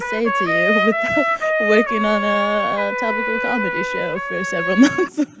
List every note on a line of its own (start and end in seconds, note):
0.00 0.22 B4
0.24 0.46 C#5
0.46 0.91 D#5
0.91 1.37 E5
1.40 1.86 D#5
1.86 2.77 C#5
2.77 4.15 B4
4.15 5.07 C#5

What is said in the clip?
say to you without working on a, a topical comedy show for several months.